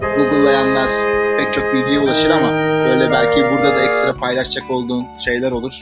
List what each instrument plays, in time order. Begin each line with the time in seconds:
0.00 tuba G#3, trombone G#4, horn C5, trumpet D#5
2.05 tuba D#3, trombone A#4, horn D#5, trumpet G5
3.09 tuba A#3, horn D5, trumpet F5
3.62 trombone G#4